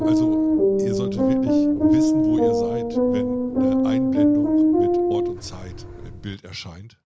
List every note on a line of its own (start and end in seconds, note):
0.00 0.57 D#4
0.57 1.16 G3
1.17 1.46 C4
1.46 1.76 D4
1.80 2.37 D#4
2.37 2.94 A#3
2.94 3.53 B3
3.55 4.14 C4
4.14 4.44 D4
4.44 4.73 D#4
4.73 5.32 F4